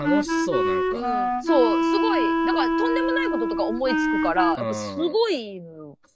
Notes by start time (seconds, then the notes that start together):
0.00 D4
0.24 E4
0.48 F#4
0.98 B3
1.44 E4
3.84 D#4
4.32 E4